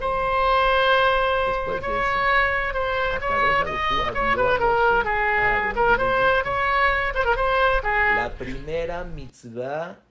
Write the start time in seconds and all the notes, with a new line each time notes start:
0.00 C5
1.81 C#5
2.73 C5
3.21 C#5
3.65 D#5
4.13 C#5
4.37 B4
4.59 A#4
5.04 G#4
5.75 A#4
5.97 C5
6.44 C#5
7.14 C5
7.24 A#4
7.36 C5
7.83 G#4